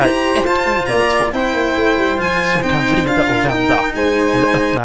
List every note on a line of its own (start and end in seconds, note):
0.00 0.43 E4
0.00 0.44 G4
0.00 0.88 C5
0.00 0.44 A#5
0.43 0.87 F4
0.43 1.32 F4
0.43 0.85 A5
0.85 1.32 A#3
0.85 1.32 D5
0.85 1.29 A#5
1.32 1.53 C4
1.32 2.17 E4
1.32 3.26 C5
1.32 2.20 G5
1.53 1.75 A#3
1.75 1.97 A3
1.97 2.18 G3
2.17 2.62 F3
2.17 2.61 F4
2.17 2.62 G#5
2.62 3.05 C4
2.62 3.05 D#4
2.62 3.06 G5
3.05 3.49 D4
3.05 3.51 F4
3.05 3.48 F5
3.26 3.92 A#4
3.48 3.93 D#4
3.48 4.78 D#4
3.48 3.92 G5
3.94 4.78 G#3
3.94 4.78 C5
3.94 4.78 G#5